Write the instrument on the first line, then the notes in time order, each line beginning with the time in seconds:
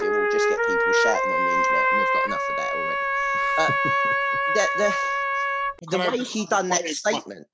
trumpet
0.00 G#4
0.57 A#4
1.14 C5
2.28 C#5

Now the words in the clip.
it will just get people shouting on the internet, and we've got enough of that already. But the the, the Can I way just- he done that statement.